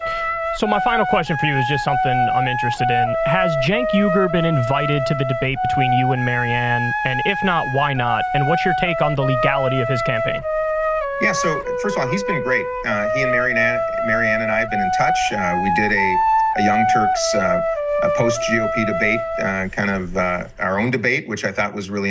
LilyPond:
\new Staff \with { instrumentName = "flute" } { \time 4/4 \tempo 4 = 98 e''4 fis''4 gis''4 fis''4 | gis''8 fis''8 e''4 dis''4 e''4~ | e''4 fis''4 gis''2~ | gis''4 fis''4. e''8 dis''8 e''8~ |
e''4 dis''4 cis''4 b'4~ | b'4 dis''4 e''2 | fis''4 gis''4 a''4 fis''4 | e''4 d''4 e''2 | }